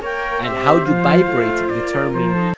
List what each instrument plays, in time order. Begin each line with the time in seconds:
0.00 cello A#3, viola A#4, flute C#5, trumpet G5
0.43 cello C4, viola G4, flute C5, trumpet E5
0.85 cello F3, viola F4, trumpet F5
1.27 cello A3
1.68 cello A#3, trumpet D5
1.91 flute A#4
2.13 cello F3, trumpet C5
2.34 viola D#4, flute A4